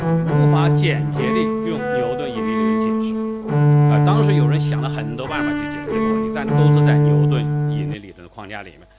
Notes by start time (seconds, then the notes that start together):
0.00 E3
0.29 D3
1.19 A3
1.77 B3
2.34 A3
3.49 D3
5.29 D4
5.91 A3
6.48 D3